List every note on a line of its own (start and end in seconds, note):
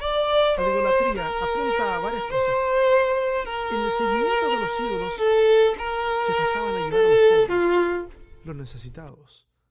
0.00 0.57 D5
0.57 1.15 C5
1.15 2.30 A#4
2.30 3.45 C5
3.45 5.17 A#4
5.17 5.75 A4
5.78 6.90 A#4
6.90 7.48 A4
7.48 8.06 F4